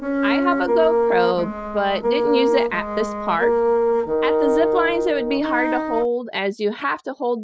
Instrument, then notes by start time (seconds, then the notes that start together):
bassoon
0.00 C#4
0.66 A#3
1.36 G#3
2.02 A#3
2.71 G#3
3.38 A#3
4.05 D#3
5.41 D#4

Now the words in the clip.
I have a GoPro, but didn't use it at this park. At the zip lines, it would be hard to hold as you have to hold